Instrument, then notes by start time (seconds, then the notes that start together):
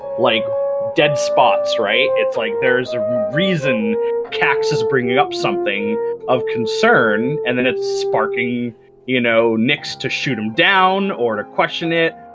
horn
0.00 C#5
0.95 D5
1.89 C5
2.34 A#4
2.85 D#5
3.32 D5
3.59 C5
3.79 A#4
4.31 A4
5.01 G4
5.24 F4
5.71 A#4
6.19 A4
7.61 G4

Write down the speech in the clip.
like dead spots right? It's like there's a reason cax is bringing up something of concern and then it's sparking you know, Nyx to shoot him down or to question it,